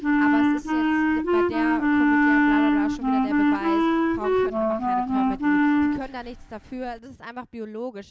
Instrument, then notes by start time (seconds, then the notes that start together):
clarinet
0.00 D4
0.64 D#4
1.24 F4
1.49 D#4
1.78 D4
2.99 C4
3.27 D4
3.60 E4
4.19 F#4
4.49 A3
4.78 B3
5.05 C4
5.40 D4